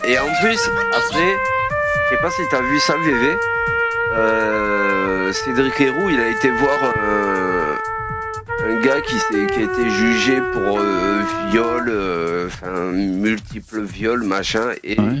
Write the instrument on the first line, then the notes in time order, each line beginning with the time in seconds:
trumpet
0.00 D#5
0.26 F5
0.55 A#4
1.13 C5
1.70 D5
2.27 C5
3.11 A#4
4.51 C5
5.07 A#4
5.33 A4
8.48 A#4
9.05 A4
9.33 G4
9.61 F#4
10.75 E4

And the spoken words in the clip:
Et en plus, après, je sais pas si t'as vu ça, VV. Euh, Cédric Héroux, il a été voir euh, un gars qui, qui a été jugé pour euh, viol, enfin multiples viols, machin, et Ouais.